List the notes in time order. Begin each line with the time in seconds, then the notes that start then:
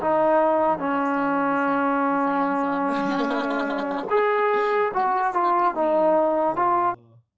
0.00 D#4
0.78 C#4
4.09 G#4
4.94 F#4
5.33 F4
5.74 D#4
6.56 F4